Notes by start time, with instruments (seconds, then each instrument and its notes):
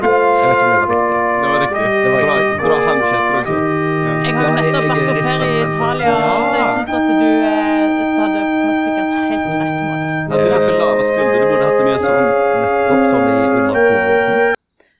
0.00 tuba A3, trombone F4, horn C5, trumpet F5
0.86 tuba A#3, horn A#4, trumpet D5
1.69 tuba G3, trombone G4, trumpet D#5
2.58 tuba A#3, trombone G#4, trumpet D5
3.00 trombone F4
3.44 tuba D#3, trombone G4, trumpet D#5
5.98 tuba A#3, trombone D4, trumpet F5
6.86 trombone D#4, tuba D#4, trumpet G5
9.44 tuba D#3
10.27 tuba G#3, horn C5, trumpet D#5
11.15 trombone G#4
11.99 tuba C#4, horn C#5, trumpet F5
12.88 tuba C4
13.72 tuba A#3, trombone A#4, trumpet G5